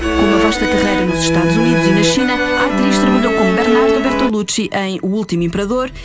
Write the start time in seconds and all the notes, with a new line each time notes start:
0.00 A3 E4 C#5 F#5
0.52 B3 D#4 B4
1.05 E3 E4 G#5
2.14 B3 D4 F#5
2.69 G3 E5
3.21 A3 C#4 A4
4.04 G#3 B4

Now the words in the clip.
Com uma vasta carreira nos Estados Unidos e na China, a atriz trabalhou com Bernardo Bertolucci em O Último Imperador,